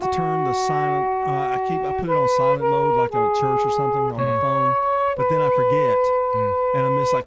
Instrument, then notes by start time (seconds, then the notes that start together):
saxophone
0.00 F#4
2.06 B4
2.59 A#4
3.08 G#4
4.16 C#5
5.16 B4